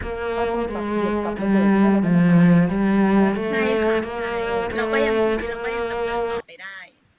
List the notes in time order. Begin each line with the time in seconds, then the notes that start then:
0.02 A#3
0.68 G#3
1.38 G3
2.02 F3
2.68 G3
3.35 A3
4.03 A#3
4.71 A3
5.40 A#3